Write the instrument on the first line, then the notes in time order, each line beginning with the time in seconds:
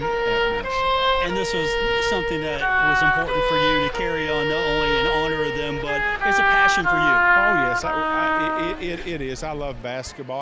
oboe
0.00 A#4
0.63 C5
1.28 A#4
2.59 F#4
3.27 B4
3.93 A#4
5.85 G#4
6.19 G4
6.83 F4
7.81 D#4